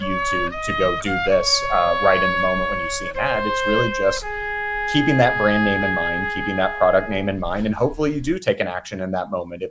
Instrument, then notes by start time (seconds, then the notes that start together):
oboe
0.00 C#5
0.50 D#5
1.05 F5
1.30 C#5
3.14 C5
4.22 G#4